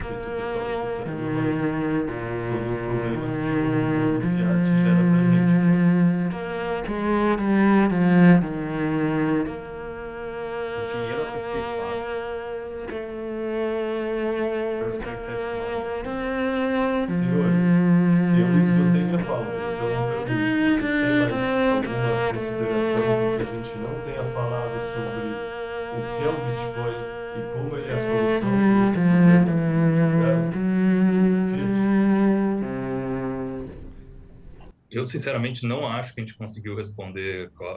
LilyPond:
\new Staff \with { instrumentName = "cello" } { \time 4/4 \tempo 4 = 57 ais4 dis4 ais,4 dis4 | f2 ais8 gis8 g8 f8 | dis4 ais2.~ | ais16 a2 ais4 c'8.~ |
c'16 f2 ais4 dis'8 d'16~ | d'16 c'8 ais8 a4 ais4.~ ais16~ | ais2~ ais8 a8 g8 f8 | e4 fis4 g4 c4 | }